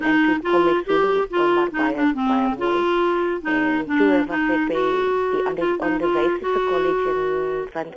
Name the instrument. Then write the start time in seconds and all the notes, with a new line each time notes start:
clarinet
0.00 D#4
0.42 F4
0.85 G4
1.30 F4
1.70 D#4
1.95 D4
2.14 C4
2.58 F4
3.41 D#4
3.85 D4
4.28 D#4
4.71 F#4
5.57 F4
5.78 D#4
5.99 F4
6.40 F#4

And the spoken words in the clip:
en toe kom ek Zulu uh, maar baie baie mooi. En toe was ek by die onderwyserse college in van